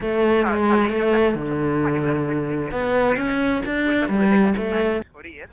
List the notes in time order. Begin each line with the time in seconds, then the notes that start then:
0.00 A3
0.46 G#3
0.89 A3
1.35 D3
2.71 B3
3.16 C#4
3.65 D4
4.08 G3
4.57 A3